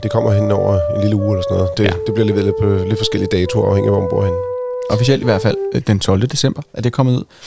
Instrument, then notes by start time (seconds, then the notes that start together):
horn
0.00 D5
1.16 C#5
1.80 A4
3.43 B4
5.20 A4
5.47 G4